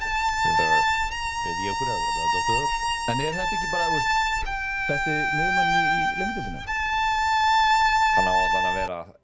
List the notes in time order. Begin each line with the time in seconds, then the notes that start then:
0.00 A5
1.11 A#5
3.32 A5
4.45 G5
6.67 A5